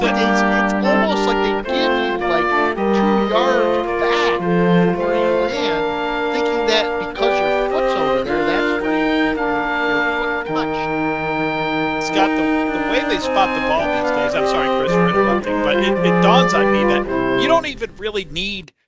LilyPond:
<<
  \new Staff \with { instrumentName = "oboe" } { \time 4/4 \tempo 4 = 109 g'4. a'8 ais'4 c''4 | d''4 dis''2 d''4 | c''4 f''2.~ | f''4 g''4 dis''4 f''4 |
g''4 f''2 g''4~ | g''1 | gis''4 g''8 f''8 dis''4 d''4 | c''4 d''2 c''4 | }
  \new Staff \with { instrumentName = "horn" } { \time 4/4 d'2 g'4 f'4~ | f'4 ais'4 c''4 ais'4 | a'4 c''4 ais'2~ | ais'4 d''4 c''4 ais'4~ |
ais'1~ | ais'1 | c''4 d''4. c''4 b'8 | c''2 b'4 g'4 | }
  \new Staff \with { instrumentName = "saxophone" } { \time 4/4 ais4. c'8 d'4 c'4 | ais8 d'8 g'4 f'2~ | f'2 d'2~ | d'4 g'2 f'4 |
dis'4 d'2 dis'4~ | dis'1~ | dis'4 d'4 g'4 gis'8 g'16 f'16 | dis'8 f'16 g'16 gis'4 g'8 f'8 e'4 | }
  \new Staff \with { instrumentName = "cello" } { \time 4/4 g2. a4 | ais8 a8 g4 a4 ais4 | f4 a4 ais2~ | ais4 b4 c'4 d'4 |
dis'4 ais2 dis4~ | dis2 dis'4 d'4 | c'4 b4 c'4 f8 g8 | gis8 g8 f4 g4 c4 | }
>>